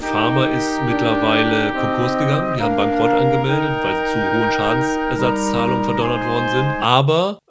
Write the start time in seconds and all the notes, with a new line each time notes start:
0.00 D#4 G4 A#4
0.88 D4
1.73 C4 D#5
2.58 A#3 D4 A#4 F5
3.44 D#4 G5
5.16 G3 A#5
6.01 G#3 C5 G#5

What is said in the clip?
Pharma ist mittlerweile Konkurs gegangen. Die haben Bankrott angemeldet, weil sie zu hohen Schadensersatzzahlungen verdonnert worden sind. Aber